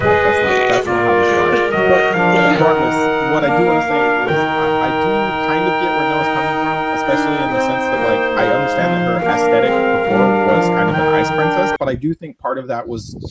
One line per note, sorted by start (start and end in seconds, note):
0.00 0.85 G#3
0.00 0.44 G#4
0.00 0.84 B4
0.00 0.84 D#5
0.44 0.83 F#4
0.83 1.29 A#3
0.83 1.69 F4
0.83 7.50 A#4
0.83 1.71 D5
1.29 1.72 G#3
1.71 2.13 F#3
1.71 2.14 F#4
1.71 2.13 D#5
2.13 2.56 F3
2.13 2.56 D4
2.13 2.56 F5
2.56 3.41 D#3
2.56 3.42 D#4
2.56 3.43 F#5
3.41 4.26 A#3
3.41 3.63 D4
3.41 4.27 F5
3.63 3.84 D#4
3.85 4.28 D4
4.27 6.21 D#3
4.27 9.22 D#4
4.27 8.34 G5
6.21 7.06 D#4
7.06 7.49 D4
7.50 7.93 C4
7.50 9.20 C5
7.95 8.35 A#3
8.35 8.77 G#3
8.35 10.92 F5
8.78 9.21 F3
9.20 9.63 A#3
9.20 9.63 D4
9.20 11.76 A#4
9.63 10.06 G#3
9.63 10.06 C4
10.08 10.51 G3
10.08 10.94 D4
10.52 10.89 F3
10.89 11.74 D#3
10.89 11.36 D#4
10.89 11.76 G5
11.36 11.76 D4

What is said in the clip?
Like that's not that's not how this flies. But regardless, what I do want to say is I, I do kind of get where Noah's coming from, especially in the sense that like I understand that her aesthetic before was kind of an ice princess, but I do think part of that was